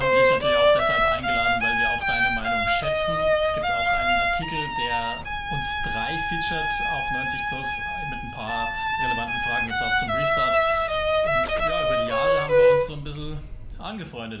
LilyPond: \new Staff \with { instrumentName = "violin" } { \time 4/4 \tempo 4 = 149 c''4 d''4 e''4 f''4 | gis''4 g''4 f''4 dis''4~ | dis''4 f''2 ais''4~ | ais''4 gis''2.~ |
gis''1~ | gis''4 a''2 gis''4 | fis''4 e''2 dis''4 | e''8 dis''16 e''16 dis''4 cis''4 b'4 | }